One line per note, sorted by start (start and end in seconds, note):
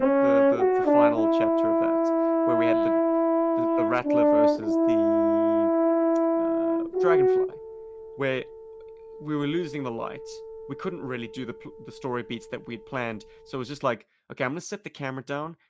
0.00 0.56 C#4
0.58 0.85 F#4
0.85 1.14 D4
1.14 4.02 E4
4.04 4.61 D4
4.62 6.92 E4
6.93 7.49 F#4
7.49 13.82 A4